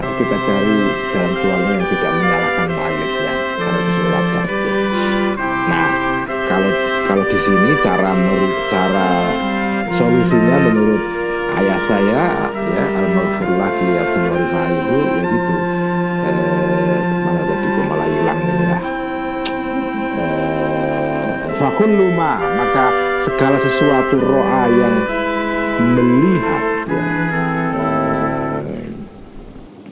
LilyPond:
<<
  \new Staff \with { instrumentName = "trumpet" } { \time 4/4 \tempo 4 = 67 e''4. f''8 g''8 f''8 e''4 | d''2 c''4 e''4 | d''4 e''4 f''4. dis''8 | d''2 e''4 f''4 |
g''4 a''2.~ | a''4 g''2. | e''4 f''4 e''4 d''4 | e''4 c''4 b'8 a'4. | }
  \new Staff \with { instrumentName = "oboe" } { \time 4/4 c''2 d''4 c''4~ | c''4 b'4 g'4 c''4 | d''4 c''2 ais'8 a'8 | ais'2. c''4~ |
c''1~ | c''1~ | c''4 d''4 c''4 b'4~ | b'4. a'8 gis'4 e'4 | }
  \new Staff \with { instrumentName = "clarinet" } { \time 4/4 g'1 | a'4 g'8 f'8 e'4 g'4~ | g'2 c'4 f'4~ | f'2 g'4 f'4~ |
f'8 e'8 f'2.~ | f'4 e'2. | a'4 g'2~ g'8 fis'8 | e'2 d'8 c'4. | }
  \new Staff \with { instrumentName = "cello" } { \time 4/4 c4 c'4 b4 c'4 | f4 g4 c4 c'4 | b4 c'8 ais8 a8 g8 f4 | ais4 gis4 g4 a4 |
c'4 f2~ f8 g8 | a8 f8 c'2.~ | c'4 b4 c'4 g4 | gis4 a4 e4 a,4 | }
>>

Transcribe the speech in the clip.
kita cari jalan keluarnya yang tidak menyalahkan mualif ya, karena itu suladab. Ya. Nah, kalau kalau di sini cara meru, cara solusinya menurut ayah saya ya Al-Maghfurlah Ki Abdullah Rifai itu ya gitu. Eh, mana tadi kok malah hilang ini ah. Eh, fakulluma maka segala sesuatu roa yang melihat ya uh,